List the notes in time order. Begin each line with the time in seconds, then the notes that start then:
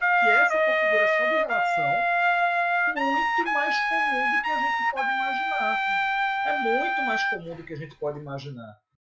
0.00 F5
0.49 D#5
1.48 F5
2.95 A#5
3.45 G#5
4.43 A#5
4.96 G5